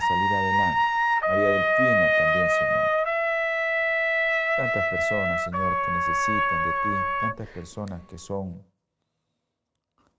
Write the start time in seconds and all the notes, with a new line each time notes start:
0.00 A#5
1.21 D#5
3.05 E5
5.53 C#5